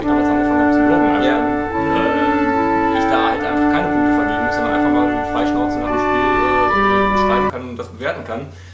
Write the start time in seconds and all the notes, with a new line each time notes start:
0.00 D4 A4 F#5
1.69 C#4 E4 A5
2.10 D4
2.53 E4
2.94 G5
3.35 D4 F#5
5.85 F#4 D5 A5
6.68 G3 G4 B5
7.10 F#4